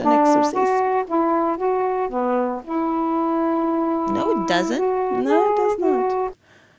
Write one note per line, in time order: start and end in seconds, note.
0.02 0.51 D4
0.51 1.04 F#4
1.07 1.57 E4
1.57 2.09 F#4
2.09 2.61 B3
2.63 4.74 E4
4.74 5.24 F#4
5.24 5.76 G#4
5.77 6.30 F#4